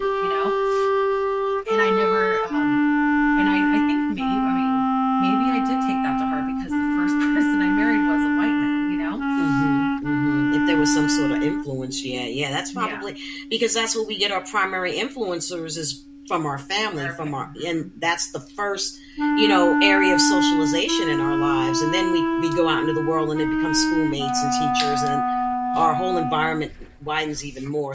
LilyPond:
\new Staff \with { instrumentName = "clarinet" } { \time 4/4 \tempo 4 = 72 g'2 a'4 d'4~ | d'4 c'2. | d'2. cis'4 | d'2 cis'2~ |
cis'1~ | cis'2. d'4~ | d'4 e'2. | dis'4 b2. | }